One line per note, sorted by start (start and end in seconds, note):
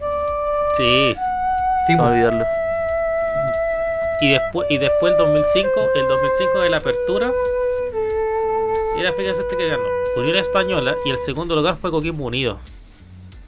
0.00 1.13 D5
1.14 2.26 F#5
2.26 4.52 E5
4.56 5.63 D5
5.63 6.76 C5
6.81 7.92 B4
7.92 9.05 A4
9.05 11.32 B4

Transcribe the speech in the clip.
Sí. Sí, No po. olvidarlo. Y después y después el 2005, el 2005 de la apertura era fíjate este que ganó. Unión Española y el segundo lugar fue Coquimbo Unido.